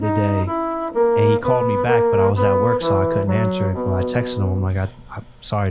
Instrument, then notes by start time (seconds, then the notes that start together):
bassoon
0.00 D#4
0.46 E4
0.94 A#3
1.42 B3
1.86 A#3
2.35 B3
2.80 E3
3.26 F#3
3.72 B2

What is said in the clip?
today, and he called me back, but I was at work, so I couldn't answer it. But I texted him. I'm like, I, I'm sorry,